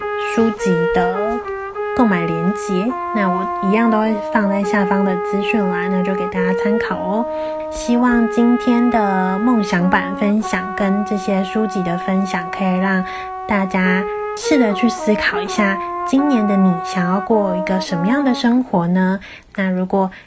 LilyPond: \new Staff \with { instrumentName = "trombone" } { \time 4/4 \tempo 4 = 104 gis'4 ais'4 gis'8 g'8 gis'4~ | gis'4 f'2 dis'4 | gis'2. ais'4 | dis'2 gis'2~ |
gis'4 cis'4 fis'2~ | fis'1 | gis'4 ais'8 fis'8 dis'8 gis'16 fis'16 f'4 | fis'2 dis'4 cis'4 | }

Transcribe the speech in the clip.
书籍的购买链接。那我一样都会放在下方的资讯栏，那就给大家参考哦。希望今天的梦想版分享跟这些书籍的分享，可以让大家试着去思考一下，今年的你想要过一个什么样的生活呢？那如果